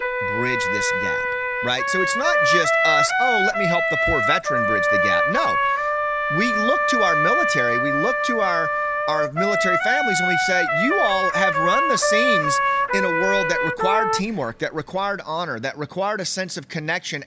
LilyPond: \new Staff \with { instrumentName = "trumpet" } { \time 4/4 \tempo 4 = 135 b'1 | cis''4 d''4 e''4 fis''4 | e''2 d''2 | cis''4 d''2.~ |
d''1~ | d''4 e''4 fis''2 | e''8 d''8 cis''8 d''8 cis''4 d''4 | cis''4 b'2 a'4 | }